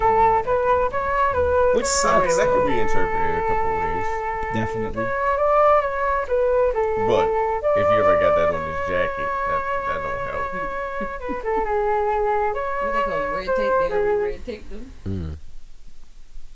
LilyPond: \new Staff \with { instrumentName = "flute" } { \time 4/4 \tempo 4 = 134 a'4 b'4 cis''4 b'4 | cis''4 b'4 a'2~ | a'2. cis''4 | d''4 cis''4 b'4 a'4~ |
a'4 d''2 cis''4~ | cis''1~ | cis''4 b'8 a'8 gis'2 | cis''2 c''4 gis'4 | }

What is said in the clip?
He don't know how to act around women. Mm. Which sucks. I mean, that though. could be interpreted a couple ways. definitely. But if you ever got that on his jacket, that that don't help. Hmm. What they call it? Red tape. They already red taped them. mm.